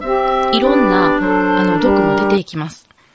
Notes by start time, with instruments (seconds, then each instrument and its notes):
0.00 bassoon C4, clarinet C4, saxophone G4, oboe E5
0.61 bassoon B3, clarinet D4, oboe D5
1.19 bassoon F#3, saxophone A4, oboe C5
1.78 bassoon G3, saxophone G4, oboe A#4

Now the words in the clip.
いろんな、あの、毒も出ていきます。